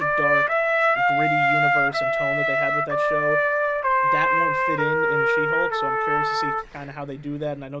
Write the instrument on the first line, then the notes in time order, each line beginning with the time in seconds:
trumpet
0.00 D5
0.48 E5
0.95 F5
1.93 E5
2.90 D5
3.83 C5
4.77 A#4
5.71 A4